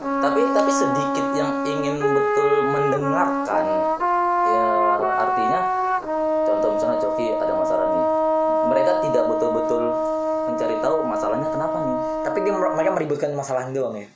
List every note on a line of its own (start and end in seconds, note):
0.00 2.00 C#4
2.00 3.00 G#4
3.00 3.50 C#4
3.51 4.00 D#4
4.00 5.00 F4
5.01 6.01 F#4
6.02 12.98 D#4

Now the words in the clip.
tapi tapi sedikit yang ingin betul mendengarkan ya artinya contoh misalnya Coki ada masalah nih. Mereka tidak betul-betul mencari tahu masalahnya kenapa nih tapi dia mereka meributkan masalah doang ya.